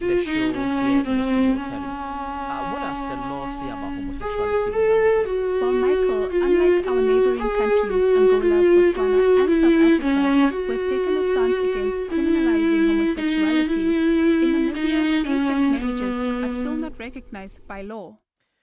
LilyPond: \new Staff \with { instrumentName = "viola" } { \time 4/4 \tempo 4 = 114 f'8 dis'8 cis'4 c'4 cis'4~ | cis'1 | gis'4 a'4 fis'2 | f'4 fis'4 gis'4 fis'4 |
f'4 fis'4 e'4 cis'4 | fis'2. e'4~ | e'4 dis'4 e'2 | dis'4 cis'4 b2 | }